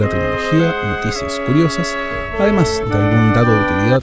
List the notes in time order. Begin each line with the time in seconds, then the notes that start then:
0.00 C4 G#4 C5 D#5
0.57 G#3 F#5
1.14 C#4 C#5 E5
2.30 A3 A4
2.87 D4 D5 F#5
3.41 B3 D4 G5